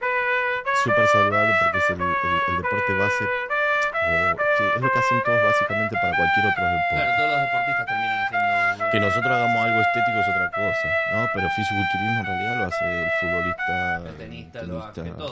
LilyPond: \new Staff \with { instrumentName = "trumpet" } { \time 4/4 \tempo 4 = 137 b'4. cis''8 d''4 e''4 | d''8 cis''4. b'2 | d''4 e''4 d''4 c''4 | d''4 e''8 f''8 g''4 f''4~ |
f''2 g''4 f''4 | e''4 f''2. | e''2 g''2 | fis''4 e''2 fis''4 | }